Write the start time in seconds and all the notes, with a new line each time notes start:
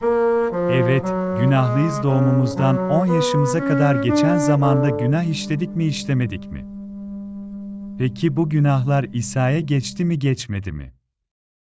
0.01 A#3
0.51 F3
1.02 F#3
1.53 G#3
2.05 C#3
2.55 F#3
3.06 B3
3.55 C#4
4.06 D4
4.60 D3
5.10 G3